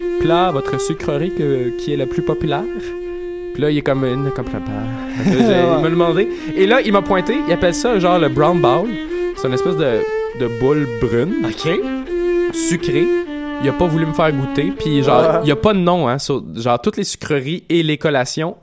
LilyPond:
\new Staff \with { instrumentName = "viola" } { \time 4/4 \tempo 4 = 122 f'4 g'4 f'2~ | f'1 | g'4 c'2 f'4~ | f'4 dis'4 d'2 |
dis'4 f'4 dis'8 f'8 g'4 | a'4 ais'2 e'8 g'8 | c'8 f'4 e'8 f'4 d'4~ | d'4 cis'4 a2 | }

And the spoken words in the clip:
plat, votre sucrerie que- qui est le plus populaire? Puis là, il est comme une comme papa. J'ai- Il m'a demandé. Et là, il m'a pointé. Il appelle ça genre le brown bowl. C'est une espèce de de boules brunes, OK. sucrées. Il a pas voulu me faire goûter, puis genre, Ah. il y a pas de nom, hein, sur- genre, toutes les sucreries et les collations,